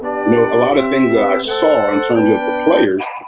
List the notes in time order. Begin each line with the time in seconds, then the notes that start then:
0.00 B3 D4 G4 D5
0.72 C4 E5
1.12 B3
1.44 A3 A4 C5 F#5
2.14 B3 D4 B4 G5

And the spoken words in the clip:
you know, a lot of things that I saw in terms of the players, the